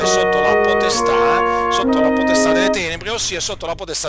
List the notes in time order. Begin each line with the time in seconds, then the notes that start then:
0.00 F#3 F#4 A#4 D#5
0.46 G#3
0.91 A#3 F4 C#5
1.82 C4 D#4 D#5
2.31 G#4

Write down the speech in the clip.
è sotto la potestà, sotto la potestà delle tenebre, ossia sotto la potestà